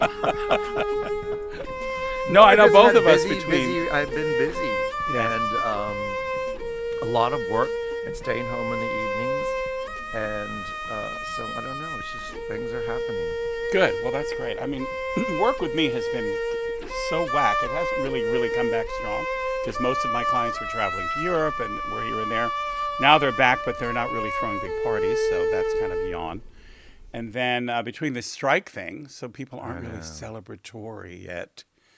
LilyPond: \new Staff \with { instrumentName = "viola" } { \time 4/4 \tempo 4 = 73 gis'2 c''4 gis'8 ais'8 | c''4 ais'8 c''8 d''4 c''4 | ais'2 c''2 | dis''2. ais'4~ |
ais'2 c''4 ais'4~ | ais'8 c''8 d''8 c''8 ais'4 c''4 | d''4 e''4 d''2~ | d''4 cis''4 a'2 | }